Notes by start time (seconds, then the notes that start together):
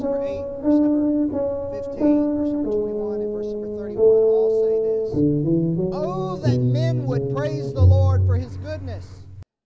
0.00 C#4
0.63 D4
1.32 C#4
2.00 D4
2.64 G#3
3.96 A3
5.13 D3
5.43 E3
5.76 F#3
6.44 B2
7.07 C#3
7.77 F#2